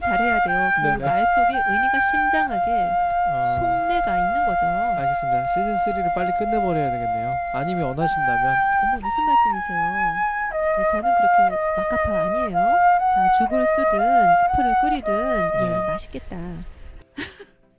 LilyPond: \new Staff \with { instrumentName = "flute" } { \time 4/4 \tempo 4 = 120 f''4 g''4 f''4 g''4~ | g''4 f''2.~ | f''1~ | f''1 |
g''2 ais''4 gis''4~ | gis''4 dis''4 f''4 dis''4~ | dis''4 f''4 fis''4 dis''4 | f''4 fis''4 dis''2 | }